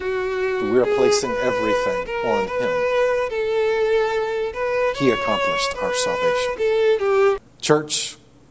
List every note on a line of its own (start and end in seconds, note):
0.00 0.82 F#4
0.83 1.23 G#4
1.23 2.05 B4
2.05 2.47 A#4
2.47 3.29 B4
3.29 4.52 A4
4.53 4.94 B4
4.94 5.74 C#5
5.74 6.56 B4
6.58 6.99 A4
6.99 7.38 G4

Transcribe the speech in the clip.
but we are placing everything on him. He accomplished our salvation. Church,